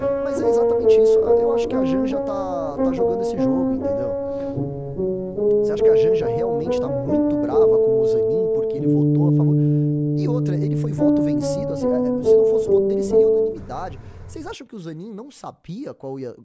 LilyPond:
\new Staff \with { instrumentName = "tuba" } { \time 4/4 \tempo 4 = 142 cis'4 ais4 a4 ais4 | c'4 cis'4. c'8 ais4 | c'4 cis'4.~ cis'16 cis4 fis16~ | fis8. gis4 a4 ais4 b16~ |
b16 cis'8 d'4 a2~ a16~ | a8. d2.~ d16~ | d2 d'4 cis'4 | b4 a4 g4 a4 | }